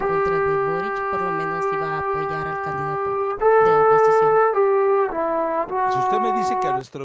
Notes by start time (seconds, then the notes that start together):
0.00 G4
3.40 A4
4.53 G4
5.11 E4
5.68 F#4